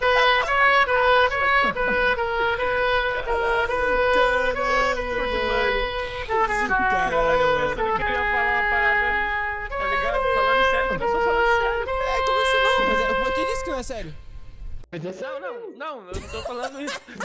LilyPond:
\new Staff \with { instrumentName = "oboe" } { \time 4/4 \tempo 4 = 139 b'4 cis''4 b'4 cis''4 | b'4 ais'4 b'4. ais'8~ | ais'8 b'2 cis''4 b'8~ | b'2~ b'8 a'8 gis'8 fis'8~ |
fis'8 b'4. a'8 gis'4.~ | gis'2~ gis'8 cis''4 c''8~ | c''4. ais'2 c''8~ | c''1 | }